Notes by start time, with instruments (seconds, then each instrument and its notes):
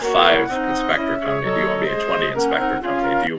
0.00 bassoon A#3, clarinet F#4, oboe C#5, flute F#5
0.26 clarinet E4
0.48 bassoon C4, clarinet D#4, oboe D#5
0.94 bassoon C#4, clarinet E4, flute E5
1.20 clarinet G#4, oboe C#5
1.42 bassoon F#3, clarinet A4, flute D#5
1.86 bassoon G#3, clarinet G#4, oboe C5
2.33 bassoon A#3, clarinet C#4, oboe A#4, flute F#5
2.56 bassoon C4, clarinet D#4
2.80 bassoon C#4, clarinet F4, oboe G#4, flute F5
3.02 oboe A#4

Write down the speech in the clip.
five inspector company? Do you want to be a 20 inspector company? Do you